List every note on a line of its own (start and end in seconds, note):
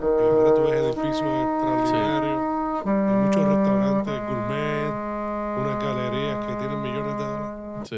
0.00 0.94 D#3
0.94 2.84 D#4
2.84 4.03 G3
4.05 7.86 G#3